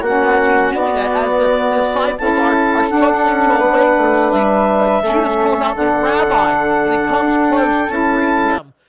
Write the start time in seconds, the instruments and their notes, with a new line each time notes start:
0.00 bassoon A#3, saxophone C#4, flute F#4, clarinet F#5
0.74 bassoon B3, saxophone B3, clarinet D5
2.17 bassoon C#4, saxophone E4, flute A4, clarinet A5
2.89 saxophone D4, bassoon D4, clarinet F#5
3.26 bassoon C#4
3.58 bassoon B3, flute B4
3.97 bassoon A3
4.31 bassoon G3, clarinet E5
5.01 bassoon A3, saxophone C#4, flute A4
5.73 bassoon D3, saxophone D4, clarinet F#5
7.18 bassoon D4
7.54 clarinet G5
7.88 bassoon C#4, saxophone E4, clarinet A5